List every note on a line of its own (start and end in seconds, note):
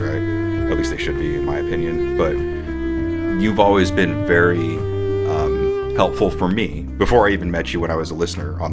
0.00 0.95 E4
0.97 2.63 F4
2.65 3.60 E4
3.61 4.55 D4
4.55 6.46 G4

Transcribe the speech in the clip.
right? At least they should be, in my opinion. But you've always been very um, helpful for me before I even met you when I was a listener on